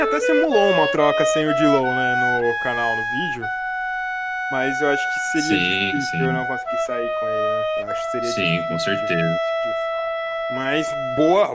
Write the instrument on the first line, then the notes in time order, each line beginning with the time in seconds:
clarinet
0.00 A4
0.21 B4
0.49 C#5
0.96 D#5
1.45 E5
1.82 F#5
2.41 G#5
3.40 F#5
6.65 E5
6.87 D#5
7.86 E5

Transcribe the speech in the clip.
até simulou uma troca sem o D-Low, né, no canal, no vídeo. Mas eu acho que seria sim, difícil sim. eu não conseguir sair com ele, né? Eu acho que seria Sim, difícil, com certeza. Difícil. Mas boa,